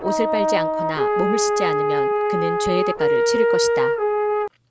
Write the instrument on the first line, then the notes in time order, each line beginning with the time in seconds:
trombone
0.00 D#4
0.96 G#4
2.99 A#4
3.98 G#4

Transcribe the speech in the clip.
옷을 빨지 않거나 몸을 씻지 않으면 그는 죄의 대가를 치를 것이다.